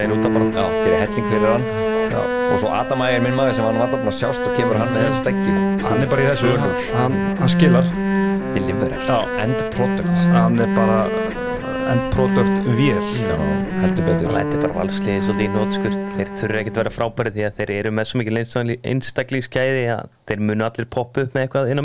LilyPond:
\new Staff \with { instrumentName = "cello" } { \time 4/4 \tempo 4 = 114 a,4 a4 gis4 a4 | b4 c'2. | b4 c'4 g4 a8 b8 | c'8 b8 a8 g8 f4 g4 |
c4 c'8 b8 a8 g8 f4 | g4 a8 b8 c'4 g4 | gis4 a8 g8 fis8 e8 d4 | g1 | }